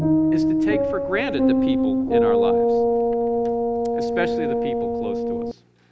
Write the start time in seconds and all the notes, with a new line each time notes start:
0.00 D#4
0.70 C#4
1.37 C4
2.09 A#3